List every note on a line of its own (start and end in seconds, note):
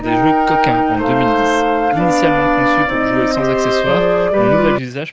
0.00 0.95 D#4
0.00 1.91 D#4
0.00 0.98 A#4
0.00 1.00 G5
0.98 1.93 A3
0.98 1.93 C5
0.98 2.90 F5
1.91 2.86 D4
1.91 3.34 D5
1.98 2.87 B3
2.86 3.82 C4
2.86 3.34 D#4
2.86 3.85 D#5
3.34 3.85 G4
3.34 4.30 C5
3.85 4.31 F3
3.85 4.32 G#4
3.85 4.79 D5
4.31 4.79 G3
4.31 4.55 G4
4.31 4.79 B4
4.55 4.79 F4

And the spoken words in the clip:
des jeux coquins en 2010. Initialement conçu pour jouer sans accessoires, mon nouvel usage